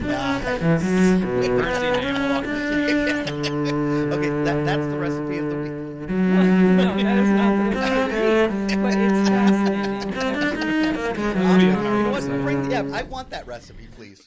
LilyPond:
\new Staff \with { instrumentName = "cello" } { \time 4/4 \tempo 4 = 148 d'8 cis'8 b8 e8 fis4 b,4 | b4 cis'4 d'2 | d1~ | d2. fis4~ |
fis4 g2 c'4 | a4 g2.~ | g4 c'8 d'8 dis'4 ais8 gis8 | fis4 gis4 cis2 | }